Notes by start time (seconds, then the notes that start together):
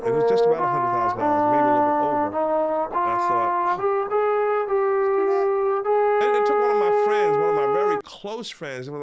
0.00 A#3
0.57 F4
1.19 D4
2.31 D#4
2.93 F4
3.78 G4
4.10 G#4
4.68 G4
5.84 G#4